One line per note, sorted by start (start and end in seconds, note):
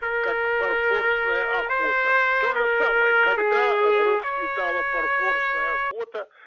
0.02 1.69 A#4
1.69 2.54 C5
2.55 3.37 A#4
3.37 4.21 G#4
4.23 5.91 C#5